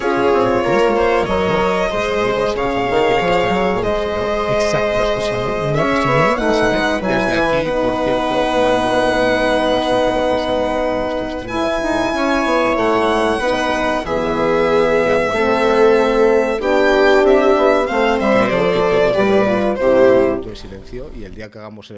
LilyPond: <<
  \new Staff \with { instrumentName = "violin" } { \time 4/4 \tempo 4 = 94 cis''2 dis''2 | f''2 dis''2~ | dis''4 e''4 fis''4 gis''4 | fis''1~ |
fis''2 gis''2 | fis''2 e''2~ | e''2 g''4 e''4 | f''8 e''8 d''2 c''4 | }
  \new Staff \with { instrumentName = "viola" } { \time 4/4 gis'4 ais'8 c''8 cis''4 c''4 | cis''2 c''2~ | c''4 cis''4 b'2~ | b'1~ |
b'2. cis''4~ | cis''4 b'4 gis'2 | a'2 g'2 | c''2 b'4 g'4 | }
  \new Staff \with { instrumentName = "horn" } { \time 4/4 f'2 ais'4 gis'4~ | gis'1~ | gis'2 dis'4 e'4 | dis'1~ |
dis'2 e'2~ | e'4 dis'4 b2 | c'2 d'2 | c'4 a'4 g'8 f'8 e'4 | }
  \new Staff \with { instrumentName = "bassoon" } { \time 4/4 cis'8 c'8 ais4 fis4 gis4 | cis8 dis8 f8 fis8 gis2~ | gis4 cis'8 b8 a8 gis8 fis8 e8 | b1~ |
b2 e'8 dis'8 cis'8 b8 | a4 b4 e2 | a2 b4 c'8 b8 | a8 g8 f4 g4 c4 | }
>>